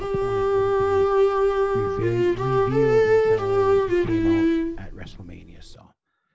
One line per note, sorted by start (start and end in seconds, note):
0.00 2.02 G4
2.02 2.35 F4
2.37 2.71 G4
2.71 3.38 A4
3.38 3.88 G4
3.88 4.05 F4
4.08 4.75 E4